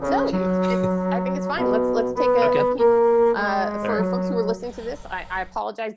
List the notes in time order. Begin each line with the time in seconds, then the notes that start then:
0.00 C#3
0.31 F#3
1.55 B2
2.15 B3
2.77 A#3
3.35 G#3
3.97 F#3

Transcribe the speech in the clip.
It's no, it's, it's, I think it's fine. Let's let's take a, okay. a peek. Uh, for right. folks who are listening to this, I, I, apologize.